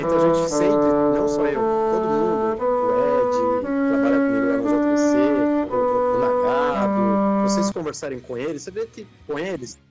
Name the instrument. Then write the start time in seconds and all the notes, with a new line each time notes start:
bassoon
0.00 E3
0.49 D3
1.53 A3
2.58 B3
3.62 C#4
4.63 D4
5.69 B3
6.73 G3